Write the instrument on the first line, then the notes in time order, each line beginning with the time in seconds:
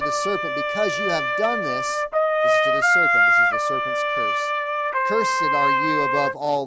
trumpet
0.00 D5
2.12 D#5
2.81 F5
3.52 D5
4.93 C5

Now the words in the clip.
the serpent, Because you have done this, this is to the serpent, this is the serpent's curse. Cursed are you above all